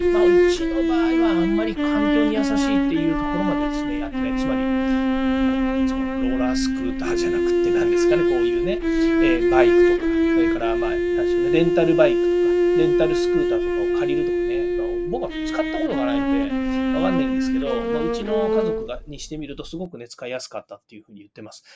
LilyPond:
\new Staff \with { instrumentName = "viola" } { \time 4/4 \tempo 4 = 102 f'4 e'2 d'4 | cis'4 d'2 c'4~ | c'1 | f'2. e'4 |
f'4 e'4 f'2~ | f'1~ | f'2 dis'4 cis'4 | c'2 ais4 a4 | }